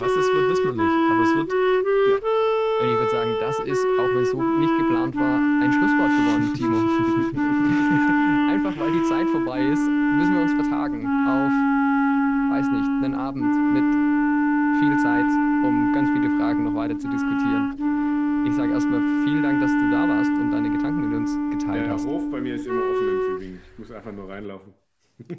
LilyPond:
\new Staff \with { instrumentName = "clarinet" } { \time 4/4 \tempo 4 = 82 fis'4 e'4 fis'8 g'8 a'4~ | a'4 fis'4 e'4 d'4~ | d'4 e'4 d'2 | e'4 d'2 cis'4~ |
cis'2~ cis'16 d'4.~ d'16~ | d'2.~ d'16 cis'8.~ | cis'16 d'2.~ d'8.~ | d'2. fis'4 | }